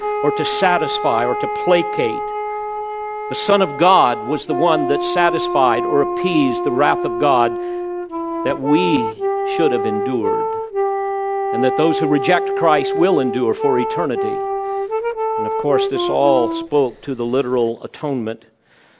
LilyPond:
\new Staff \with { instrumentName = "saxophone" } { \time 4/4 \tempo 4 = 115 gis'1~ | gis'1~ | gis'8 f'2.~ f'8~ | f'2.~ f'8 e'8~ |
e'8 a'4 g'2 a'8~ | a'8 g'2.~ g'8~ | g'2 a'4 g'4~ | g'8 a'16 ais'16 a'4 g'8 f'8 e'4 | }